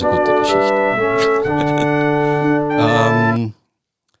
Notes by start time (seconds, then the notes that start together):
0.00 B3 D4 F#4 D5
0.24 A3
0.47 G3 B4 E5
0.96 A3 C#4 A4
1.43 D3 D4 F#5
2.40 D4
2.69 G5
2.86 C#4 A5
2.92 E4